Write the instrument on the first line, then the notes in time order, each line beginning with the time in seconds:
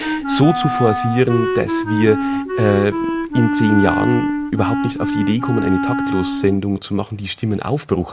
clarinet
0.00 D#4
0.21 C#4
0.41 B3
1.26 F#4
1.64 E4
1.84 D#4
2.04 C#4
2.45 F#4
2.87 E4
3.29 D4
4.52 C#4
4.93 D4
5.34 C#4